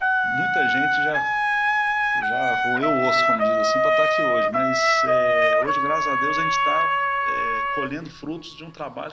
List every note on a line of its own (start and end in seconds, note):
0.00 1.13 F#5
1.13 2.22 G#5
2.22 2.78 F#5
2.81 3.38 E5
3.39 4.52 D#5
4.53 5.07 E5
5.07 5.63 D#5
5.66 7.92 C#5